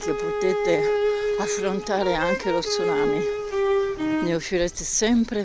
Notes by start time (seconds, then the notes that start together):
0.00 G#4
1.98 A#4
2.18 C5
2.42 A#4
2.64 G#4
3.51 G4
3.97 D#4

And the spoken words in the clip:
che potete affrontare anche lo tsunami. Ne uscirete sempre